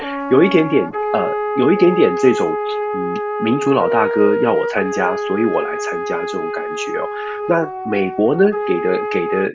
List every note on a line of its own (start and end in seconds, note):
0.00 0.93 C#4
0.93 3.78 G#4
3.79 4.74 A#4
4.75 7.60 G#4
7.60 8.51 F#4
8.51 9.46 G#4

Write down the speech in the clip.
有一点点呃，有一点点这种嗯，民主老大哥要我参加，所以我来参加这种感觉哦。那美国呢，给的给的